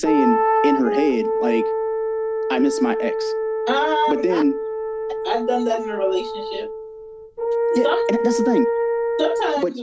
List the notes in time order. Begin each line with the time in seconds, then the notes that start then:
0.04 A4
0.83 G#4
1.10 A4
7.37 A#4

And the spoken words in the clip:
saying in her head, like, I miss my ex. Um, but then I, have done that in a relationship. Yeah, Some, that's the thing. Sometimes